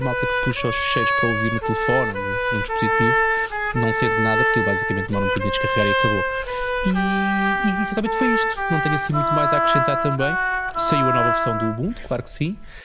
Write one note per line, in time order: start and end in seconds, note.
0.00 0.54 B4
0.55 1.61 C#5
1.61 2.14 A4
2.14 2.67 B4
2.68 3.48 A4
3.50 3.74 G#4
3.74 5.08 A4
5.12 5.38 B4
5.39 6.46 C5
6.46 6.94 B4
6.94 8.01 G4
8.04 8.55 A4
8.55 9.09 G4
9.12 10.17 E4
10.17 10.71 F#4
10.73 11.81 E4